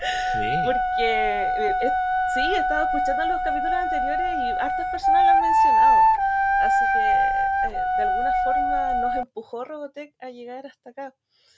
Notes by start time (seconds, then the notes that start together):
0.00 F#5
5.01 G5
5.39 A5
6.16 G5
7.71 F#5